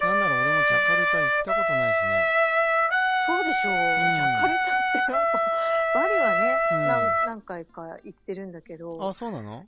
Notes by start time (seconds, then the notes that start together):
0.00 D5
1.48 E5
2.91 F#5
5.12 E5